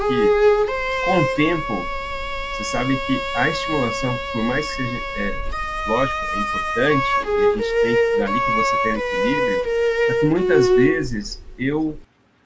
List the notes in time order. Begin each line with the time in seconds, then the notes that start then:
0.00 G#4
0.67 C5
1.37 C#5
5.52 D#5
6.88 C#5
7.23 G#4
7.59 A#4
8.26 C#5
8.95 B4
9.64 A#4
10.36 F#4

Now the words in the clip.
que com o tempo você sabe que a estimulação, por mais que seja, é, lógico, é importante e a gente tem que dali que você tem equilíbrio, só que muitas vezes eu